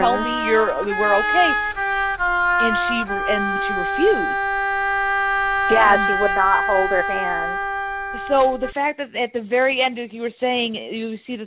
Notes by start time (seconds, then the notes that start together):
0.00 D#4
0.89 G#4
1.75 G4
2.18 F4
3.07 G4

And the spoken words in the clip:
tell me you're we're okay." And she and she refused. Yeah And she would not hold her hand so the fact that at the very end, as you were saying, you see the